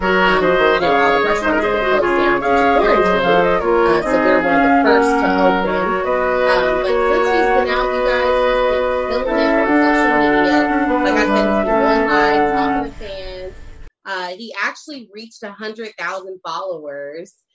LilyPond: <<
  \new Staff \with { instrumentName = "flute" } { \time 4/4 \tempo 4 = 149 cis''4 dis''4 f''4 dis''4~ | dis''4 cis''4 f''4 dis''4 | f''8 dis''8 cis''4 dis''4 f''4 | fis''2 cis''4 dis''4~ |
dis''4 cis''4 fis''4 dis''4~ | dis''2. e''4 | fis''1 | e''2 fis''2 | }
  \new Staff \with { instrumentName = "oboe" } { \time 4/4 ais'4 c''4 cis''4. c''16 ais'16 | c''4 gis'4 cis''4 c''4~ | c''4 ais'4 gis'2 | ais'2. b'4~ |
b'4 cis''2 b'4~ | b'2. a'4~ | a'2. b'4~ | b'4 a'2. | }
  \new Staff \with { instrumentName = "clarinet" } { \time 4/4 fis'2 gis'4. dis'8 | gis'8 fis'8 f'4 gis'2 | a'4 f'4 dis'4 cis'4~ | cis'2 fis'2~ |
fis'1~ | fis'2. e'4 | d'1~ | d'4 cis'4 d'4 cis'4 | }
  \new Staff \with { instrumentName = "bassoon" } { \time 4/4 fis4 f8 dis8 cis4 gis4~ | gis4 cis4 cis'4 gis8 fis8 | f4 ais4 c'4 cis'4 | ais4 fis2 b4~ |
b4 ais2 b4~ | b2. cis'4 | d'4 d4 d'8 cis'8 b8 a8 | g4 a4 d2 | }
>>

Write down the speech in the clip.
Um, you know, all the restaurants have been closed down due to quarantine. Uh, so they're one of the first to open. Um, but since he's been out, you guys, he's been killing it on social media. Like I said, he's been going live, talking to fans. Uh, he actually reached a hundred thousand followers